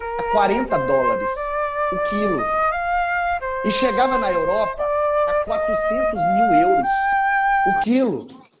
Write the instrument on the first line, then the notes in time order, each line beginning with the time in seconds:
flute
0.00 A#4
0.69 C5
1.35 D5
2.37 D#5
2.71 F5
3.40 C5
4.77 D5
5.45 D#5
6.14 F5
6.82 G5